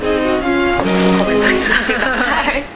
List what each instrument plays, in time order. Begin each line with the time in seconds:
0.00 cello C4, viola D#4, violin G#4 D#5
0.24 violin F#4
0.39 cello C#4, viola C#4, violin F4 F5
0.83 cello F#3, violin A#4 D#5
1.24 cello G#3, viola C4, violin G#4
1.46 violin F#4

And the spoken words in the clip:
少しコメントいただけたら。はい。